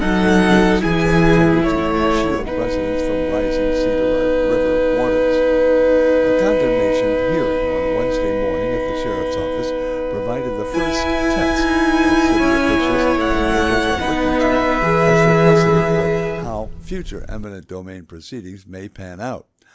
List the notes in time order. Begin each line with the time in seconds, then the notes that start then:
0.00 F#3 D#4 A4 F#5
0.80 E3 E4 G#4 G#5
1.62 A3 C#5 F#5
2.42 B3 D#4 B4
10.72 E4 G#5
11.55 D#4
12.37 C#4 C#5
12.78 B3
13.16 A3 F#5
13.99 B3 D#4 B4
14.39 E5
14.81 E3 G#4